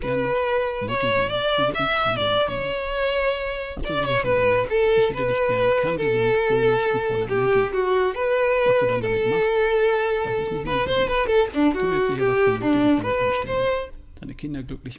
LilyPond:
\new Staff \with { instrumentName = "violin" } { \time 4/4 \tempo 4 = 138 b'2 cis''4 d''4 | e''4 d''8. cis''2~ cis''16~ | cis''8. d''8 cis''8 b'4 a'4 b'16~ | b'4.~ b'16 a'2~ a'16~ |
a'8. g'4 fis'4 b'4~ b'16~ | b'8. a'2.~ a'16~ | a'8 b'8 c''8 b'8 a'8 d'8 fis'4 | g'4 d'4 b'4 c''4 | }